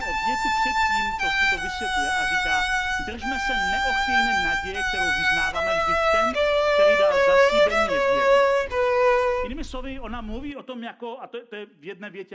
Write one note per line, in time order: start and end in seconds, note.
0.00 1.18 A5
1.18 1.57 G5
1.57 3.15 F#5
3.20 4.73 G5
4.73 5.52 F#5
5.54 6.33 E5
6.34 7.11 D5
7.11 7.49 C#5
7.49 7.69 D5
7.69 7.88 E5
7.88 8.67 C#5
8.70 9.49 B4